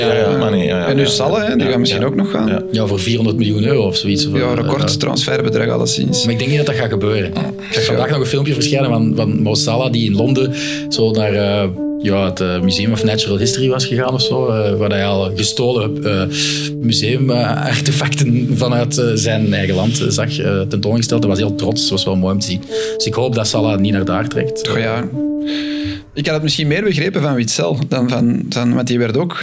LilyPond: \new Staff \with { instrumentName = "tuba" } { \time 4/4 \tempo 4 = 74 a4 gis4 g4 fis4 | e8 a8 d4. a4 b8 | a8 g4 a4 d4.~ | d8 d'4 a4 d'8 cis'8 b8 |
a8 g4 a2 d8~ | d1~ | d2 d'4 cis'4 | a4 d'4 a4 d'4 | }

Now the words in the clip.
Ja, ja, Mané, ja, en nu Salah, die gaat misschien ook nog gaan. Ja. voor 400 miljoen euro of zoiets. Of, ja, record transferbedrag alleszins. Maar ik denk niet dat dat gaat gebeuren. Ik zag vandaag nog een filmpje verschijnen van, van Mo Salah, die in Londen zo naar... Ja, het uh, Museum of Natural History was gegaan of zo, uh, waar hij al gestolen uh, museumartefacten vanuit zijn eigen land zag tentoongesteld. Hij was heel trots, dat was wel mooi om te zien. Dus ik hoop dat Salah niet naar daar trekt. Oh ja. Ik had het misschien meer begrepen van Witzel dan van, van want die werd ook